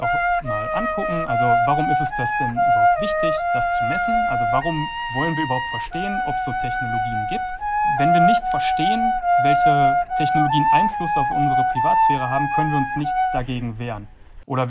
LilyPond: \new Staff \with { instrumentName = "flute" } { \time 4/4 \tempo 4 = 143 f''4 dis''2 f''4 | fis''4 gis''4 f''4 dis''4 | f''2. ais''4~ | ais''2 fis''2~ |
fis''2 gis''4 f''4 | fis''2 f''2 | fis''4 a''4 gis''4 fis''4 | a''4 gis''2 fis''4 | }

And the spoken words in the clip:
auch mal angucken. Also warum ist es das denn überhaupt wichtig, das zu messen? Also warum wollen wir überhaupt verstehen, ob es so Technologien gibt? Wenn wir nicht verstehen, welche Technologien Einfluss auf unsere Privatsphäre haben, können wir uns nicht dagegen wehren. Oder